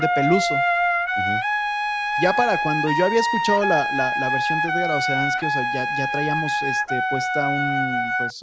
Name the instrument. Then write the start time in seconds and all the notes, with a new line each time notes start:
trumpet
0.00 F5
1.07 F#5
1.42 G#5
2.86 A#5
3.60 G#5
4.67 F#5
5.41 G#5
6.88 F#5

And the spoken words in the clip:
de Peluso. Ya para cuando yo había escuchado la, la, versión de Edgar Oceransky, o sea, ya, ya traíamos este, puesta un, pues